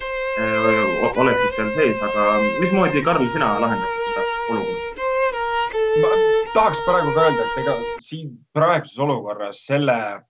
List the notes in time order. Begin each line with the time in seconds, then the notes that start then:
0.00 C5
1.14 B4
1.51 C5
3.04 A#4
4.97 C5
5.32 A#4
5.72 A4
6.46 A#4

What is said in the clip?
oleksid seal sees, aga mismoodi, Karl, sina lahendaksid seda olukorda? ma tahaks praegu ka öelda, et ega siin praeguses olukorras selle